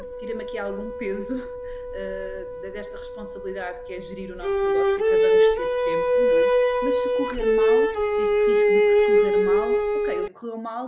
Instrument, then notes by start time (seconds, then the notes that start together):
violin
0.00 B4
4.41 G4
4.99 A4
5.57 B4
7.39 A4
7.94 G#4